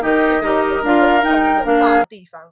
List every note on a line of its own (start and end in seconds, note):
0.00 0.42 D#3
0.00 0.41 D#4
0.00 0.42 G4
0.00 0.83 D#5
0.42 0.82 D#4
0.42 0.83 G4
0.42 1.84 A#4
0.83 1.23 D4
0.83 1.21 F4
0.83 1.23 F5
1.21 1.62 D#4
1.21 1.64 D#4
1.21 1.64 G5
1.63 2.04 A#3
1.63 2.04 D4
1.63 2.04 F5
1.84 2.04 G#4